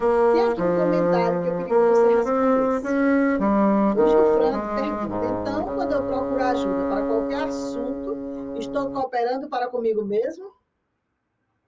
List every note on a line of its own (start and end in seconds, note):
0.00 0.55 A#3
0.57 1.68 F3
1.68 2.24 A#3
2.24 2.80 C4
2.83 3.39 C#4
3.39 3.95 G3
3.95 4.52 D#3
4.52 5.08 G#3
5.08 5.64 G#2
5.65 9.02 C#3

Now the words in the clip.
Tem aqui um comentário que eu queria que você respondesse. O Gilfran pergunta: então, quando eu procuro ajuda para qualquer assunto, estou cooperando para comigo mesmo?